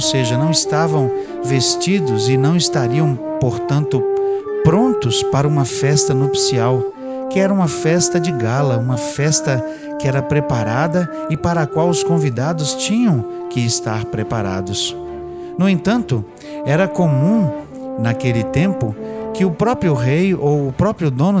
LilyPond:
\new Staff \with { instrumentName = "horn" } { \time 4/4 \tempo 4 = 95 dis'4 g'4 f'4 g'4 | f'4 dis'8 f'8 g'4 gis'4 | g'8 f'8 g'2 c'4 | f'4. c'8 d'8 dis'4 d'8~ |
d'4. dis'8 f'8 g'4 c'8~ | c'8 f'2.~ f'8~ | f'2 d'2 | c'2 a4 d'4 | }